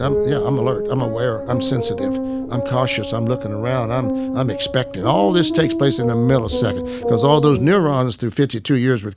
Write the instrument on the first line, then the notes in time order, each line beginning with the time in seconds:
tuba
0.01 G#3
0.97 C#4
1.48 C4
1.75 A#3
1.97 C4
2.52 C#4
4.01 C4
4.47 C#4
5.02 D#4
5.49 E4
5.98 A#3
6.50 B3
7.01 A#3
7.51 F#3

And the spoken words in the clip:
I'm, yeah, I'm alert. I'm aware. I'm sensitive. I'm cautious. I'm looking around. I'm I'm expecting. All this takes place in a millisecond because all those neurons through 52 years with